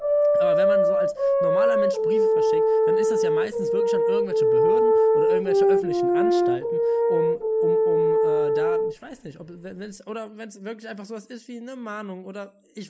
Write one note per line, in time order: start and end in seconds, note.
0.00 1.16 D5
1.16 1.94 C#5
1.94 3.50 A4
3.52 4.28 A#4
4.28 5.43 A4
5.43 5.82 G4
5.82 6.60 F4
6.61 7.39 A#4
7.40 8.96 A4